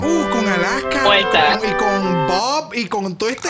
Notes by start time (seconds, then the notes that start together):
0.00 G3 G4 B4 D5
0.79 C4 C5 E5
1.20 B3 A4 F#5
1.42 A3
1.60 B3 G4 D5 G5
1.99 C4 C5 A5